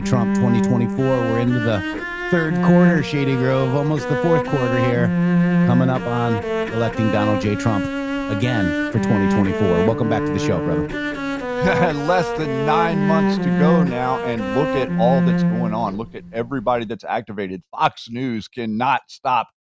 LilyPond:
\new Staff \with { instrumentName = "cello" } { \time 4/4 \tempo 4 = 121 g2 c'4 d'8 dis'8 | f'4 f4 ais2 | b4 c'4 f2 | ais4 a8 ais8 c'4 cis'4~ |
cis'4 d'4 g4 a4 | d2 d'8 cis'8 b4 | ais4 a4 g4 f4 | ais4 c'4 f2 | }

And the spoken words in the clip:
Trump 2024. We're into the third quarter, Shady Grove, almost the fourth quarter here, coming up on electing Donald J. Trump again for 2024. Welcome back to the show, brother. less than nine months to go now and look at all that's going on look at everybody that's activated fox news cannot stop